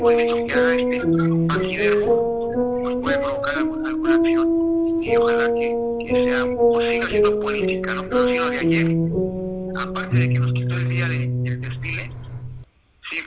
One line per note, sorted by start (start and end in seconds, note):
0.00 0.50 A#3
0.53 1.02 B3
1.02 1.52 E3
1.53 1.78 F#3
1.78 2.03 G#3
2.06 2.53 A#3
2.53 3.04 B3
3.05 3.55 C#4
3.55 4.04 D#4
4.04 5.05 E4
5.07 6.08 A#3
6.09 6.57 B3
6.57 7.07 A#3
7.11 7.59 G#3
7.59 8.09 F#3
8.11 8.60 B3
8.60 9.11 E3
9.13 10.11 F#3
10.11 11.62 B2